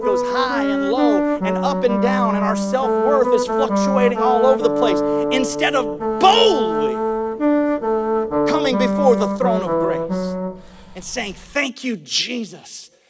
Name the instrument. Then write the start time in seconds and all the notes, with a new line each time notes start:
bassoon
0.00 B3
0.49 C#4
0.95 D4
1.40 F#3
1.85 G3
2.80 A3
3.21 B3
3.47 A3
3.67 G3
4.14 A3
4.58 D3
5.99 A3
7.38 D4
7.80 A3
8.29 D3
8.70 G3
9.41 F#3
9.64 E3
10.08 F#3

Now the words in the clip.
goes high and low and up and down, and our self worth is fluctuating all over the place, instead of boldly coming before the throne of grace and saying, Thank you, Jesus,